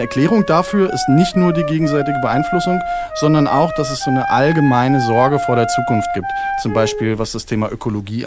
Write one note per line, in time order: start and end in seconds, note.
0.00 0.87 C#5
0.87 1.08 F#5
1.08 1.30 F5
1.31 1.50 D#5
1.50 1.72 D5
1.79 1.98 D#5
1.98 3.08 F5
3.08 3.97 D#5
3.99 4.40 G5
4.40 4.84 G#5
4.86 5.30 G5
5.30 6.19 F5
6.21 6.65 G5
6.66 7.10 G#4